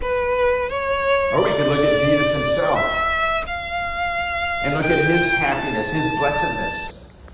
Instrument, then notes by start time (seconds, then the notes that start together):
violin
0.01 B4
0.69 C#5
1.37 D5
2.75 E5
3.46 F5
4.81 G5
5.50 A5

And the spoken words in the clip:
Or we could look at Jesus himself and look at his happiness, his blessedness.